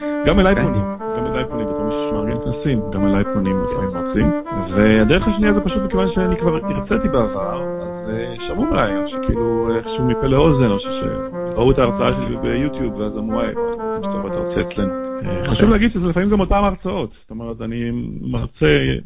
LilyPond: \new Staff \with { instrumentName = "bassoon" } { \time 4/4 \tempo 4 = 122 d'4 g4 a4 d4~ | d2 d'8 c'8 b4 | c'8 d'8 e'8 c'8 f'8 e'8 d'8 c'8 | ais8 a8 ais8 g8 c'4 f4~ |
f4 f'8 e'8 d'8 c'8 ais4 | a4 b4 c'4 f4 | g4 c2 c'8 ais8 | a8 g8 f4 c'4 f4 | }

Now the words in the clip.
גם אליי okay. אוקיי. פונים, גם אליי פונים בתור מישהו שמארגן כנסים, גם אליי פונים לפעמים מרצים. והדרך השנייה זה פשוט מכיוון שאני כבר הרציתי בעבר, אז אה, שמעו אליי, או שכאילו איכשהו מפה לאוזן, או שראו את ההרצאה שלי ביוטיוב, ואז אמרו, היי, אנחנו רוצים שתראו את ההרצאה אצלנו. Okay. אה, אוקיי. חשוב להגיד שזה לפעמים גם אותם הרצאות, זאת אומרת, אני מרצה